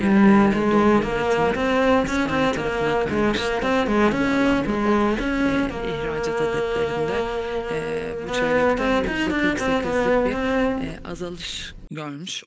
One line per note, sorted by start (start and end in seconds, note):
0.00 0.52 G3
0.53 1.02 G#3
1.02 1.54 A#3
1.54 2.06 C4
2.06 2.29 C#4
2.29 2.55 C4
2.56 3.08 A#3
3.09 3.35 G#3
3.36 3.62 A#3
3.62 3.87 C4
3.87 4.11 G#3
4.11 4.63 C#4
4.66 5.17 G#3
5.18 5.69 C#4
5.69 8.27 A#3
8.27 8.77 B3
8.77 9.03 C4
9.06 9.30 D#4
9.30 9.56 D4
9.59 9.83 C4
9.83 10.31 B3
10.31 10.83 C4